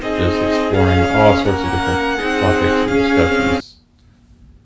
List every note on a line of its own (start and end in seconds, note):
0.00 0.73 C4
0.00 0.72 D#4
0.00 1.45 G#4
0.00 0.73 D#5
0.73 1.46 C#4
0.73 2.18 C#4
0.73 1.45 F5
1.45 2.18 A#3
1.45 2.16 A#4
1.45 2.87 F#5
2.16 2.88 C4
2.16 2.89 D#4
2.16 3.60 G#4
2.87 3.60 C#4
2.87 3.25 C#4
2.87 3.59 F5
3.28 3.60 C4